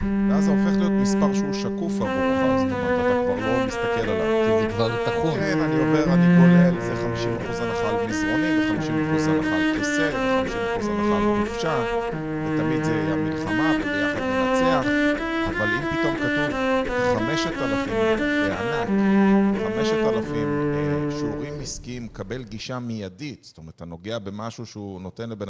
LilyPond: \new Staff \with { instrumentName = "cello" } { \time 4/4 \tempo 4 = 89 g2. c'4 | b4 c'8 ais8 a4 ais4 | dis4 f4 ais,4 ais4 | dis'4 dis4 dis'8 d'8 c'8 ais8 |
gis4 ais4 dis2 | dis'8 d'8 c'4 d'8 e'8 f'8 e'8 | d'8 c'8 b8 e'8 cis'8 a8 d'8 ais8 | g4 a4 d2 | }